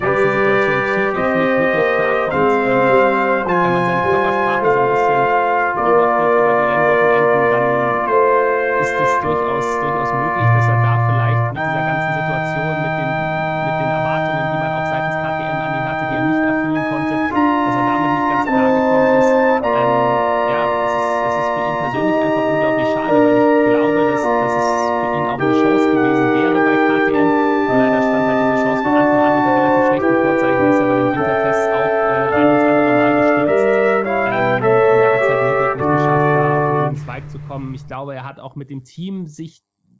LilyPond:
<<
  \new Staff \with { instrumentName = "trumpet" } { \time 4/4 \tempo 4 = 52 d''4 dis''4 f''4 gis''4 | f''4 d''2 c''4 | d''2 g''2~ | g''2~ g''8 gis''8 ais''4 |
a''4 ais''2.~ | ais''2 g''8 fis''8 g''8 a''8~ | a''2 g''2 | f''4 e''8 f''16 g''16 e''4 d''4 | }
  \new Staff \with { instrumentName = "horn" } { \time 4/4 b'4 c''2.~ | c''4 ais'2 c''4 | ais'1~ | ais'1 |
c''4 d''2 dis''4 | d''2 ais'2 | dis''4 d''8 c''8 b'4 e''4 | d''4. cis''16 b'16 cis''4 a'4 | }
  \new Staff \with { instrumentName = "trombone" } { \time 4/4 g'2 c'4 f'4~ | f'1~ | f'2 dis'2~ | dis'2. f'4 |
dis'4 f'2 g'4 | ais'4 f'4 g'2~ | g'4 fis'4 g'4 a'4~ | a'4 ais'8 e'8 a'8 g'8 fis'4 | }
  \new Staff \with { instrumentName = "tuba" } { \time 4/4 g4 c'8 ais8 gis8 g8 f8 g8 | a4 ais2 a4 | ais4 ais,4 dis2~ | dis2 dis'4 d'4 |
c'4 ais2 dis'4 | d'4 ais4 dis'4. d'8 | c'4 d'4 e'8 d'8 cis'4 | d'4 g4 a4 d4 | }
>>